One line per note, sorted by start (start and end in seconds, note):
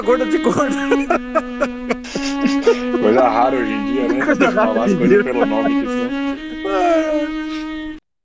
0.03 0.56 D#4
0.56 1.05 C#4
1.05 2.11 B3
2.14 2.63 C#4
2.63 3.16 B3
3.17 4.23 C#4
4.26 5.32 B3
5.32 5.84 C#4
5.84 6.08 B3
6.08 6.35 C#4
6.36 7.95 D#4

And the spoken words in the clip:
gorda de gorda. Coisa rara hoje em dia, né? Coisa falar as coisas pelo nome que são.